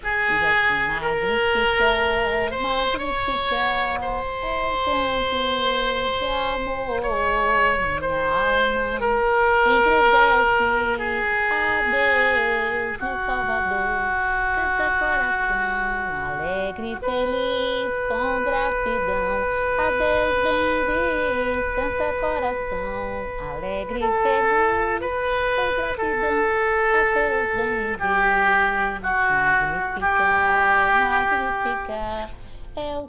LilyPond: \new Staff \with { instrumentName = "oboe" } { \time 4/4 \tempo 4 = 60 gis'4 ais'4. c''8 cis''4 | c''2. cis''4 | c''4 ais'2 gis'4~ | gis'4 fis'2.~ |
fis'4 b'2.~ | b'1 | a'4 b'4 a'2 | g'4 fis'4 g'2 | }